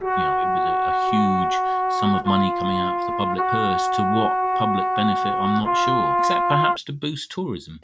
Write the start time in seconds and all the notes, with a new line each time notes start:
0.00 F#4
2.24 F4
3.37 F#4
5.64 F4